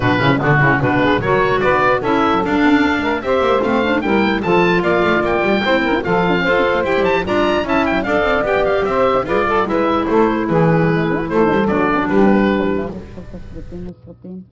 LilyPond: <<
  \new Staff \with { instrumentName = "oboe" } { \time 4/4 \tempo 4 = 149 b'4 fis'4 b'4 cis''4 | d''4 e''4 f''2 | e''4 f''4 g''4 a''4 | f''4 g''2 f''4~ |
f''4 g''8 a''8 ais''4 a''8 g''8 | f''4 g''8 f''8 e''4 d''4 | e''4 c''4 b'2 | c''4 d''4 b'2 | }
  \new Staff \with { instrumentName = "saxophone" } { \time 4/4 fis'8 e'8 d'8 e'8 fis'8 gis'8 ais'4 | b'4 a'2~ a'8 ais'8 | c''2 ais'4 a'4 | d''2 c''8 ais'8 a'4 |
c''2 d''4 e''4 | d''2 c''4 b'8 a'8 | b'4 a'4 gis'2 | a'2 g'2 | }
  \new Staff \with { instrumentName = "clarinet" } { \time 4/4 d'8 cis'8 b8 cis'8 d'4 fis'4~ | fis'4 e'4 d'2 | g'4 c'8 d'8 e'4 f'4~ | f'2 e'4 f'4 |
a'4 g'4 f'4 e'4 | a'4 g'2 gis'8 a'8 | e'1~ | e'4 d'2. | }
  \new Staff \with { instrumentName = "double bass" } { \time 4/4 b,8 cis8 d8 cis8 b,4 fis4 | b4 cis'4 d'2 | c'8 ais8 a4 g4 f4 | ais8 a8 ais8 g8 c'4 f4 |
f'4 e'4 d'4 cis'4 | d'8 c'8 b4 c'4 f'4 | gis4 a4 e2 | a8 g8 fis4 g2 | }
>>